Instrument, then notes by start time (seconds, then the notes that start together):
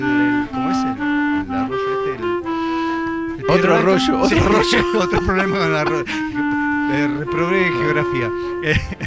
clarinet
0.00 D4
0.50 C4
0.96 D4
1.45 C4
1.68 G4
2.18 F4
2.42 E4
3.39 G4
3.86 C4
4.34 F4
5.34 G4
5.80 F4
6.07 D#4
6.31 D4
7.23 F4